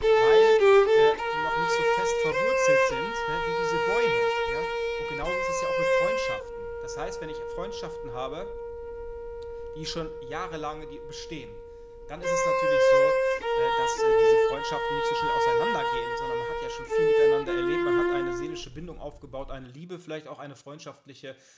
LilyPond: \new Staff \with { instrumentName = "violin" } { \time 4/4 \tempo 4 = 103 a'4 g'8 a'8 ais'2 | c''4 ais'2.~ | ais'4 c''2 ais'4~ | ais'1~ |
ais'1~ | ais'4 c''2 ais'4 | a'4 ais'2.~ | ais'4 a'4 f'2 | }